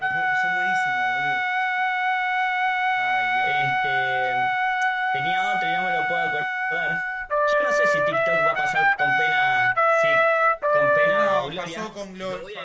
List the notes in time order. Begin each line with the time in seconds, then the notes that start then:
0.00 F#5
7.30 D5
8.12 E5
8.55 F#5
8.74 G5
8.98 F#5
9.75 E5
10.62 D5